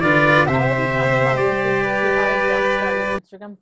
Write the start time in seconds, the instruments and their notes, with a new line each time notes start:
0.00 tuba D3, cello F4, violin B4, trumpet D5
0.46 tuba C3, cello G4, violin C5, trumpet E5
1.37 tuba G3, trumpet D5
1.83 violin B4